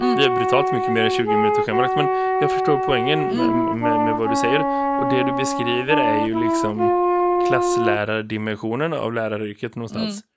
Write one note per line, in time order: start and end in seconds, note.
0.00 1.23 F#4
1.23 1.65 G#4
1.67 3.34 F#4
3.34 3.76 E4
3.78 4.20 D4
4.20 5.85 C#4
5.85 6.27 D4
6.29 6.71 E4
6.74 7.97 F4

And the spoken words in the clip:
Vi har brutalt mycket mer än 20 minuter schemalagt. Men jag förstår poängen med, med, med vad du säger. Och det du beskriver är ju liksom klasslärardimensionen av läraryrket någonstans.